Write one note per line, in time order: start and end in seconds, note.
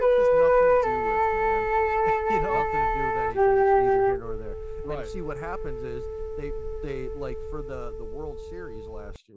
0.00 0.83 B4
0.83 3.33 A4
3.34 4.16 G4
4.16 9.16 A4